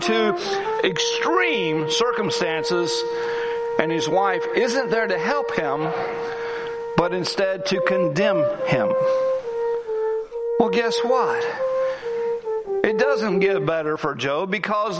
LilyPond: \new Staff \with { instrumentName = "horn" } { \time 4/4 \tempo 4 = 140 f'4 g'8 a'8 ais'2~ | ais'1~ | ais'1~ | ais'1~ |
ais'2 c''4 d''4 | c''2 ais'4 a'4 | ais'2. c''4 | ais'4 a'8 g'8 a'4 g'4 | }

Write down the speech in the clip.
to extreme circumstances and his wife isn't there to help him, but instead to condemn him. Well, guess what? It doesn't get better for Job because